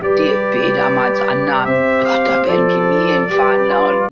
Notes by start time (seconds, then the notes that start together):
0.00 G3 G4 B4 D5
1.64 C4 C5 E5
2.04 F5
2.46 F3 A4 D5
3.29 G3 G4 B4
3.69 F4